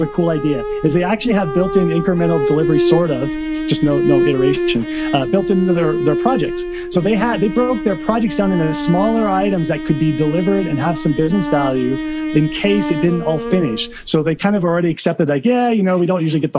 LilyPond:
\new Staff \with { instrumentName = "viola" } { \time 4/4 \tempo 4 = 138 gis'2. g'4~ | g'4 gis'4 f'4 dis'4~ | dis'4 f'4 fis'8 f'8 dis'4 | f'1 |
dis'2. d'4~ | d'2 dis'2~ | dis'2 d'4 dis'4~ | dis'4 d'4 ais2 | }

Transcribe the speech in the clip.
a cool idea, is they actually have built-in incremental delivery, sort of, just no no iteration, uh, built into their their projects. So they had they broke their projects down into smaller items that could be delivered and have some business value in case it didn't all finish. So they kind of already accepted like, yeah, you know, we don't usually get the